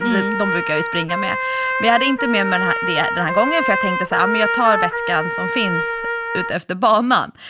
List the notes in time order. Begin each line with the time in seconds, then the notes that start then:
0.00 A#4
1.09 C5
2.17 A#4
3.27 C5
4.11 A#4
4.63 A4
4.92 A#4